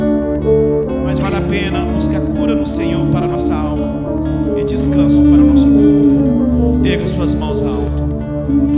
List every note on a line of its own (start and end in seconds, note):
0.00 0.41 D4
0.44 0.85 A3
0.85 1.28 C4
1.28 1.71 F3
1.71 1.92 F4
1.92 2.34 D#4
2.36 2.75 D4
2.75 3.17 E4
3.19 3.61 F4
3.61 4.04 D4
4.06 4.45 D#4
4.45 4.87 G#3
4.87 5.30 C#4
5.35 5.72 C4
5.72 6.15 G#3
6.16 6.38 C#4
6.38 6.58 C4
6.58 6.79 A#3
6.79 7.00 G#3
7.03 7.46 F#3
7.46 7.87 G#3